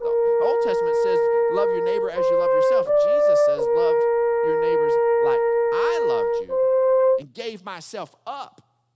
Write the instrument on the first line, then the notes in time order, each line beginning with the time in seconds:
horn
0.00 A#4
2.13 C5
2.86 D5
3.57 A#4
6.49 C5